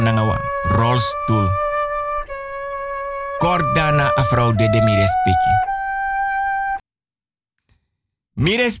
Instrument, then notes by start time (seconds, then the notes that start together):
flute
0.00 C#5
1.10 D5
2.28 C#5
3.39 D5
4.56 E5
5.08 F#5
5.65 G5